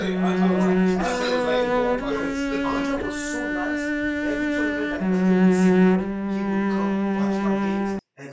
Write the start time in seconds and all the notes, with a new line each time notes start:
0.00 F#3
1.01 B3
1.99 C#4
3.01 D4
4.99 F#3
5.99 G3